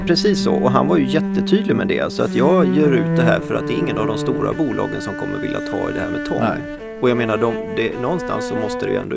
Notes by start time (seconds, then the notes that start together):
0.00 G3
2.26 F#3
2.83 E3
3.39 D3
4.53 D4
6.78 A3
7.92 B3